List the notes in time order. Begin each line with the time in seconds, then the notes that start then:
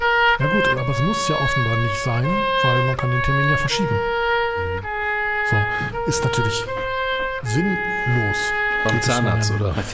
0.00 A#4
0.39 C5
0.76 C#5
2.22 C5
2.97 C#5
3.70 A#4
4.83 G#4
5.92 A#4
6.67 C5
7.44 G#4